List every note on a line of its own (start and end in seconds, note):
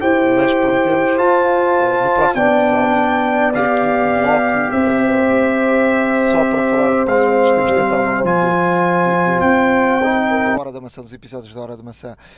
0.00 1.19 E4
0.00 1.17 G4
0.00 2.36 C5
0.00 1.18 G5
1.17 2.35 F4
1.17 2.34 F4
1.17 2.34 A5
2.34 4.70 B3
2.34 3.53 D4
2.34 4.72 D5
2.34 3.52 G5
3.54 7.07 G4
3.54 4.71 F5
4.71 7.06 C4
4.71 10.30 C5
4.71 7.06 E5
7.06 7.64 G#3
7.06 8.25 C4
7.06 8.25 F5
7.67 8.22 G3
8.22 9.40 F3
8.22 10.01 F4
8.22 9.40 G#5
9.40 10.58 C4
9.40 10.58 G5
10.03 10.58 D#4
10.30 10.58 A#4